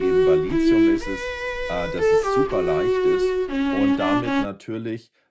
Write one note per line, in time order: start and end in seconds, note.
0.00 0.49 F#4
0.51 1.00 E4
1.00 1.98 B4
1.98 2.22 A4
2.22 2.47 G4
2.50 3.48 F#4
3.48 3.98 C#4
3.98 4.23 D4
4.24 4.45 C#4